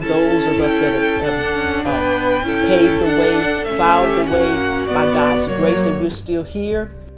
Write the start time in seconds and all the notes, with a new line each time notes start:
0.00 C#4 E4 A4 A5
0.61 G5
1.23 D4 F#5
1.55 C#4
1.85 B3 B4 G5
2.42 C#4 E4 A4
3.04 D4 F#5
3.64 A3 C#4 E5
3.97 G4
4.26 A#3 F#4 F#5
4.86 B3 D5
5.47 F#3 A#3 C#5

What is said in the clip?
those of us that have, have uh, paved the way, plowed the way by God's grace that we're still here,